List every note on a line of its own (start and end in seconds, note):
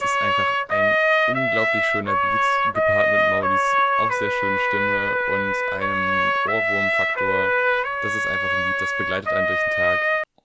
0.00 0.67 C#5
0.69 1.34 D#5
1.34 2.02 E5
2.05 2.74 C#5
2.75 3.42 D#5
3.42 4.09 C#5
4.09 5.80 B4
5.80 6.47 C#5
6.47 7.15 E5
7.16 7.83 B4
7.83 9.20 C#5
9.25 10.24 D#5